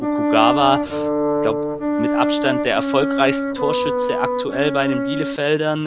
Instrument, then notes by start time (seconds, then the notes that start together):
bassoon
0.00 D4
0.88 D3
1.78 D4
2.68 C#4
3.55 B3
4.46 C#4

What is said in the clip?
Okugawa, ich glaube, mit Abstand der erfolgreichste Torschütze aktuell bei den Bielefeldern.